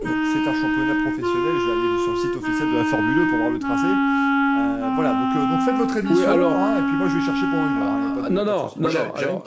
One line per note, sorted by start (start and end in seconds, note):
0.03 1.19 D#4
1.19 2.39 F4
2.39 3.59 D#4
3.59 4.78 C#4
4.78 5.98 C4
6.02 8.42 C#4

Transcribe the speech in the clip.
c'est un championnat professionnel. Je vais aller sur le site officiel de la Formule 2 pour voir le tracé. Euh, voilà, donc, euh, donc faites votre émission. Oui, alors- hein, et puis moi, je vais chercher pendant une heure. hein, y a pas de- non, non, non, non.